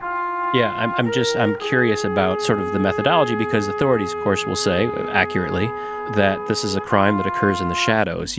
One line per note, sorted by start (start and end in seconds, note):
0.01 1.05 F4
1.05 1.58 A#4
1.60 6.88 G#4
6.88 7.95 F4